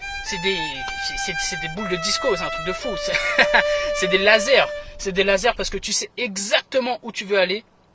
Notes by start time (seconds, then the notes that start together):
0.00 G5
0.25 A5
0.74 G5
1.78 E5
2.81 D5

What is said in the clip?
c'est des, c'est, des boules de disco, c'est un truc de fou. C'est des lasers. C'est des lasers parce que tu sais exactement où tu veux aller